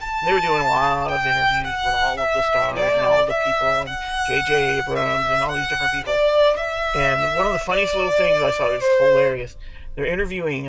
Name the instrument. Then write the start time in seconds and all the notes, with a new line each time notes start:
violin
0.00 A5
1.08 G5
1.64 F#5
2.17 E5
2.76 D5
3.30 E5
3.86 F#5
4.95 E5
5.48 F#5
6.06 D5
6.57 E5
7.70 D5
8.80 C5